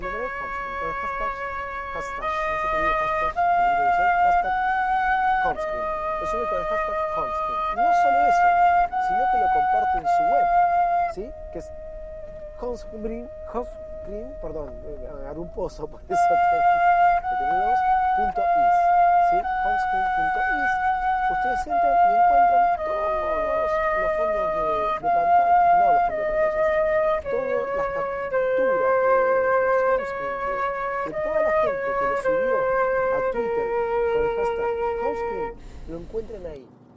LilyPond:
\new Staff \with { instrumentName = "flute" } { \time 4/4 \tempo 4 = 54 cis''2 dis''4 f''4 | fis''4 dis''2 f''4 | fis''4 f''4 dis''2~ | dis''2~ dis''8 f''4 fis''8~ |
fis''8 f''4 fis''2 f''8~ | f''8 dis''2 f''4 dis''8~ | dis''8 cis''4 c''4. cis''4 | dis''8 cis''8 c''4 ais'2 | }